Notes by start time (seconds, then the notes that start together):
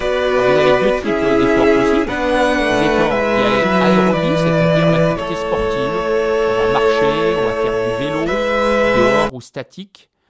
0.00 B3 F#4 B4 D5
1.02 C#4 E4 G#4 E5
2.07 B3 D4 B4 F#5
2.59 A3
3.09 G#3 E4 E5
3.63 F#3
4.12 E3 D5
5.16 A3 A4 C#5
8.26 G#3 B4 E5